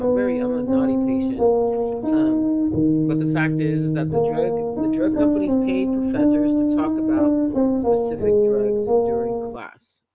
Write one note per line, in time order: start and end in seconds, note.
0.00 0.67 B3
0.67 1.35 C4
1.38 2.03 A#3
2.03 2.71 D#4
2.73 4.09 D#3
4.12 4.76 A#3
4.76 5.10 D#4
5.15 5.47 D4
5.47 6.15 C4
6.15 6.81 D4
6.81 7.15 D#4
7.16 7.50 D4
7.54 7.83 C4
7.83 8.17 A#3
8.20 8.87 G#3
8.87 9.55 A#3